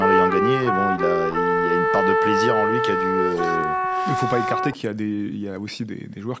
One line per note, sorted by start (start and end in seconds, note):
0.00 0.30 A4
0.30 0.63 G4
0.66 0.98 F#4
0.98 1.32 G4
1.34 3.36 A4
3.38 4.73 F#4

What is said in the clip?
en l'ayant gagné, bon, il a, il y a une part de plaisir en lui qui a dû. Euh... Il faut pas écarter qu'il y a des, il y a aussi des, des joueurs